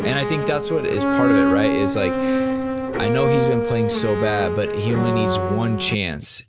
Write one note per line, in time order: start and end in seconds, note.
0.00 0.95 G#3
0.95 1.94 C#4
1.94 2.94 C4
2.96 3.95 A#3
3.95 4.95 G#3
4.95 5.95 F#3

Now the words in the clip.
And I think that's what is part of it, right? Is like I know he's been playing so bad, but he only needs one chance.